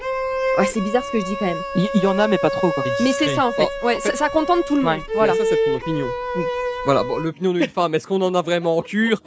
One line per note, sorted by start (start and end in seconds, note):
0.00 0.72 C5
0.75 5.07 C#5
5.07 5.80 A4
5.81 7.26 B4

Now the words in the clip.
ouais, c'est bizarre ce que je dis quand même. Il y en a, mais pas trop, quoi. Mais c'est ça en fait. Oh, ouais, en fait- ça, ça contente tout le monde. Ouais. Voilà. Mais ça, c'est ton opinion. Oui. Voilà, bon, l'opinion d'une femme, est-ce qu'on en a vraiment en cure?